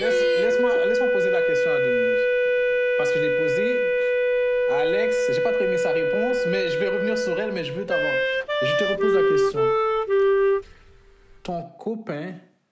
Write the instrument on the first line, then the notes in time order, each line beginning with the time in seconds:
clarinet
0.00 B4
7.88 C5
8.47 D5
8.98 G4
9.53 A4
10.07 G4